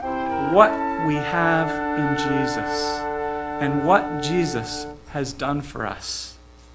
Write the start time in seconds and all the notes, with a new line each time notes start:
0.00 C3 E4 C5 G5
0.29 A#4
0.57 C#4 A4 A5
1.10 D4 F#5
2.23 D3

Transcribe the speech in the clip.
what we have in Jesus and what Jesus has done for us.